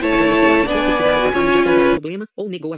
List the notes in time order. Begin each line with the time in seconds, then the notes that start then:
0.00 A3 E4 C#5 A5
0.65 B3 D4 D5 G#5
0.98 B4
1.18 F#4
1.32 C#4 F4 C#5
1.65 B4